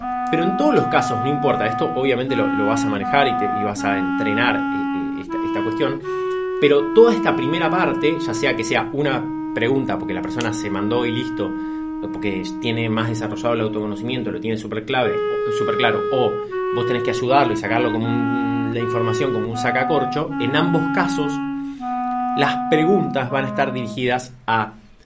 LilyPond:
\new Staff \with { instrumentName = "clarinet" } { \time 4/4 \tempo 4 = 80 b2. cis'4 | b4 cis'2 e'4 | fis'4 e'2. | dis'1~ |
dis'1 | gis'2 fis'4 e'8 dis'8 | cis'4 fis'4 b4 cis'4~ | cis'4 b2 gis4 | }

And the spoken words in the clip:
Pero en todos los casos, no importa, esto obviamente lo, vas a manejar y, vas a entrenar eh, eh, esta, cuestión, pero toda esta primera parte, ya sea que sea una pregunta porque la persona se mandó y listo, porque tiene más desarrollado el autoconocimiento, lo tiene súper clave, super claro, o vos tenés que ayudarlo y sacarlo como la información como un sacacorcho, en ambos casos las preguntas van a estar dirigidas a